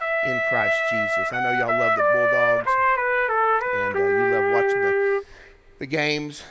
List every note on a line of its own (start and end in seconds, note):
0.00 1.30 E5
1.32 1.65 F#5
1.67 1.97 E5
1.97 2.62 D5
2.65 2.96 C5
2.96 3.28 B4
3.28 3.60 A4
3.60 3.93 B4
3.94 5.24 G4